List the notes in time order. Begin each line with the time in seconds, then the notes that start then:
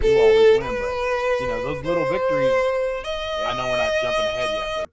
0.02 A4
0.60 B4
1.84 C5
3.03 D#5